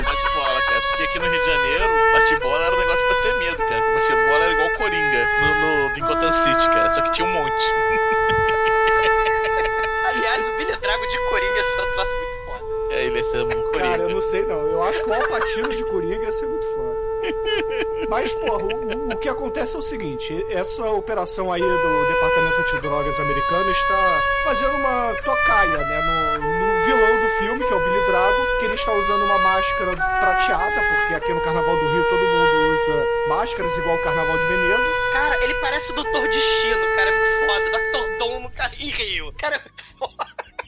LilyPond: \new Staff \with { instrumentName = "oboe" } { \time 4/4 \tempo 4 = 50 cis''4 b'8 a'8 b'4 a'4 | gis'4 e'4 a'2~ | a'4 b'4. a'4.~ | a'1~ |
a'2 b'4 cis''4~ | cis''4 d''8 e''8 a'4 b'4 | cis''4 fis'8 gis'8 ais'2 | b'2 a'2 | }